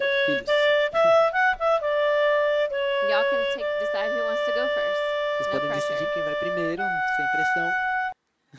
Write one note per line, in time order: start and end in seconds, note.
0.00 0.44 C#5
0.46 0.91 D5
0.92 1.32 E5
1.32 1.55 F#5
1.59 1.80 E5
1.80 2.70 D5
2.70 3.59 C#5
3.59 6.75 D5
6.77 8.12 F#5